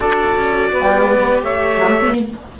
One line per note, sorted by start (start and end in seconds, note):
0.00 0.35 D4
0.00 1.06 F#4
0.00 0.71 A4
0.00 1.41 D5
0.35 0.71 C#4
0.71 1.42 B3
0.71 1.42 B4
1.06 2.13 G4
1.42 2.13 A3
1.42 2.14 C#5
1.42 2.15 E5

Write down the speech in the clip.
Ähm, haben Sie